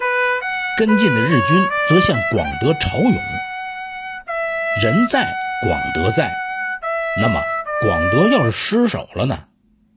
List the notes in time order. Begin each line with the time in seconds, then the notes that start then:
0.00 B4
0.41 F#5
0.87 B4
1.29 C#5
1.70 D5
2.13 E5
2.37 F#5
2.44 G5
2.52 F#5
4.26 E5
5.12 F#5
6.81 E5
7.65 D5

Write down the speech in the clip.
跟进的日军则向广德朝涌。人在广德在，那么广德要是失守了呢？